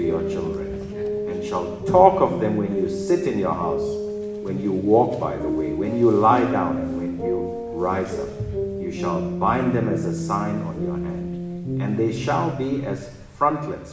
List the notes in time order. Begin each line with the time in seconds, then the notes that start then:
0.00 G3
0.90 G#3
1.80 G3
2.25 F3
2.69 G3
3.59 G#3
4.47 C#3
5.39 D#4
5.82 C#4
6.27 C4
7.18 A#3
8.09 G#3
8.52 G3
8.95 F3
9.83 E3
10.76 F3
11.64 C3